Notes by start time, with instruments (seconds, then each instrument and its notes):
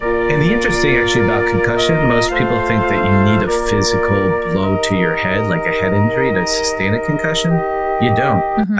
0.00 bassoon A#2, viola F4, flute A#4, trumpet D5
1.14 bassoon A#3
1.75 trumpet D#5
2.28 bassoon A3, flute C5, trumpet F5
3.45 bassoon A#3, flute A#4, trumpet D5
4.62 bassoon D#3, viola G4, trumpet D#5
7.49 flute G4